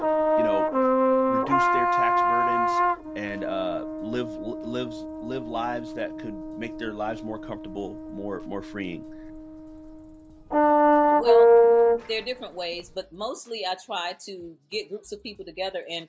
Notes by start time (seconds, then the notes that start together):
0.00 D#4
0.71 C4
1.50 F4
2.97 D#4
10.52 D4
11.23 A#3